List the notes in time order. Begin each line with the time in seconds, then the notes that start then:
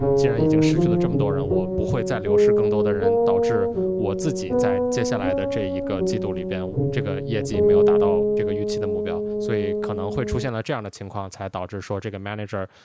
0.00 C#3
0.38 D#3
0.76 F3
1.11 C#3
1.49 F#3
2.24 G#3
3.01 A#3
3.74 F#3
4.50 B3
5.23 C#4
5.98 F#3
6.76 C#3
7.52 G#3